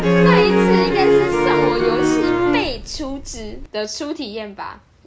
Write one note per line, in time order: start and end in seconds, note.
0.00 0.42 F3
0.00 1.31 C#4
0.00 0.68 G#4
0.00 0.24 C#5
0.24 0.46 B4
0.42 0.86 F#3
0.49 0.91 A#4
0.69 0.89 F#4
0.89 1.32 C#3
0.89 1.98 F4
0.89 1.31 G#4
1.31 1.76 D3
1.31 2.62 A#3
1.31 1.75 A#4
1.78 2.22 D#3
1.78 2.21 F#4
1.99 2.43 D#4
2.21 2.66 A#2
2.21 2.65 F4
2.43 2.65 D4